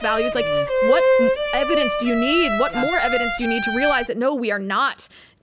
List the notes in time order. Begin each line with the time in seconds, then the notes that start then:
0.00 D#5
0.35 D5
0.68 C5
1.36 D5
2.05 E5
2.72 F5
3.40 G5